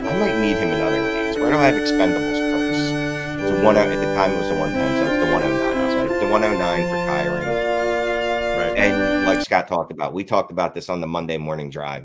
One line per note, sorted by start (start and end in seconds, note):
0.00 1.35 C#4
0.00 1.35 E4
0.00 3.37 A4
0.00 1.34 G5
1.34 2.68 D4
1.34 4.75 D4
1.34 3.37 F#5
2.68 3.36 D3
3.37 4.72 G3
3.37 4.72 B4
3.37 6.07 G5
4.72 5.05 C4
4.72 5.05 E4
4.72 7.42 C5
5.05 5.40 D4
5.05 5.39 F4
5.40 5.72 E4
5.40 5.72 G4
5.72 6.06 C4
5.72 6.06 E4
6.07 8.77 F4
6.07 6.73 F4
6.07 7.40 A5
6.73 7.40 F3
7.40 8.76 A#3
7.40 9.44 D5
7.40 8.75 F5
8.76 9.43 B3
8.76 9.44 D4
8.76 9.44 G5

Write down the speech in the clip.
I might need him in other leagues. Where do I have expendables first? It's a one at the time it was the 110, so it's the 109. Yeah. So it's the 109 for Kyren. Right. And like Scott talked about, we talked about this on the Monday morning drive.